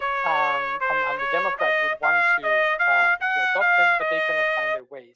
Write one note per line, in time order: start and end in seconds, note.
0.00 0.80 C#5
0.80 1.17 C5
1.17 1.57 C#5
1.58 1.98 D#5
2.02 2.42 F5
2.42 2.78 D#5
2.78 3.18 F5
3.20 3.60 F#5
3.60 4.00 F5
4.00 4.80 D#5